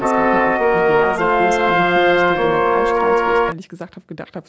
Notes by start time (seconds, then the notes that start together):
0.00 C4 F#4 A4 D#5
0.58 A#3 A#4
1.14 A3 F4 C5 F5
1.77 F3
2.36 A#3 C#5
2.94 A#4